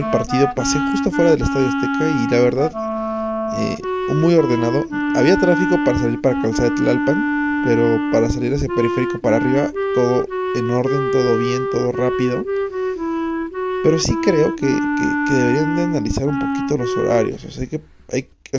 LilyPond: \new Staff \with { instrumentName = "clarinet" } { \time 4/4 \tempo 4 = 111 a8 b8 cis'4 d'8 cis'4.~ | cis'8. b16 a2 fis'4 | e'4 d'2~ d'8 cis'8 | d'1 |
f'4 d'4 g'4 fis'4 | g'2 fis'4 g'8 fis'8 | e'4 fis'4 e'4 d'4~ | d'2 cis'4 fis'4 | }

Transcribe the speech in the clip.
el partido pasé justo fuera del Estadio Azteca y la verdad, eh, muy ordenado. Había tráfico para salir para Calzada de Tlalpan, pero para salir hacia Periférico para arriba, todo en orden, todo bien, todo rápido. Pero sí creo que, que, deberían de analizar un poquito los horarios. O sea, que o